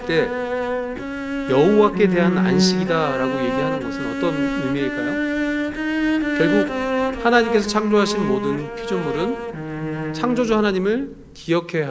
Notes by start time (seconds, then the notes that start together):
0.00 B3
0.98 C#4
1.93 F#3
2.86 C4
3.81 C#4
4.77 D4
5.74 D#4
6.21 D4
6.67 C4
7.13 A#3
7.64 G#3
8.58 A#3
9.53 D#3